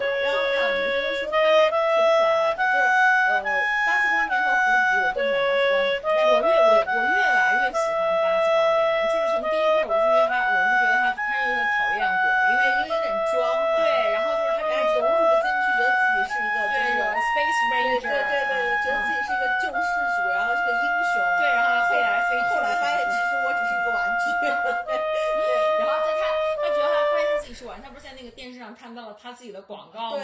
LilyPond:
\new Staff \with { instrumentName = "clarinet" } { \time 4/4 \tempo 4 = 70 cis''4. dis''8 e''4 fis''4 | gis''4 fis''4 cis''4 dis''8 e''8 | fis''4 e''2 dis''8 e''8 | fis''4 gis''4 fis''4 e''4~ |
e''4 dis''8 e''8 fis''4 gis''4 | ais''4 gis''4. fis''8 f''4~ | f''1~ | f''4 dis''2 d''4 | }